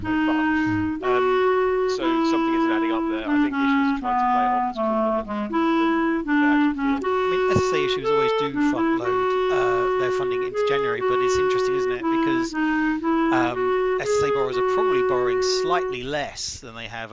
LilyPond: \new Staff \with { instrumentName = "clarinet" } { \time 4/4 \tempo 4 = 120 dis'2 fis'2 | e'2~ e'8 d'8 cis'4 | b4. a4 gis8 e'4~ | e'8 d'4 cis'8 fis'2 |
a'4 d'8 e'8 fis'2~ | fis'4 gis'4 fis'2 | e'4 dis'4 e'4 fis'4 | gis'4 fis'2. | }